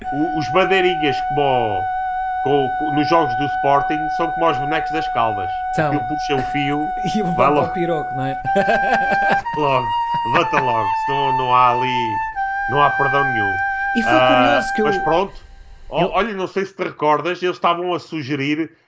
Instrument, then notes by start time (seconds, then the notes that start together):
flute
0.00 F#5
8.44 G5
9.44 A#5
10.41 A5
12.34 G5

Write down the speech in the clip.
O, os bandeirinhas como com, com, nos jogos do Sporting são como os bonecos das caldas. São. Aquilo puxa o fio e levanta logo. o piroco, não é? logo, levanta logo. Senão não há ali, não há perdão nenhum. E foi curioso uh, que eu... Mas pronto, eu... olha, não sei se te recordas, eles estavam a sugerir